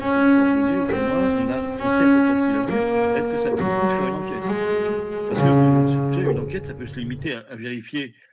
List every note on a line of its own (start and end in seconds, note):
0.00 0.90 C#4
0.91 1.79 C4
1.79 2.68 C#4
2.69 3.58 A#3
3.59 4.47 F#3
4.47 5.37 G#3
5.37 6.27 C#3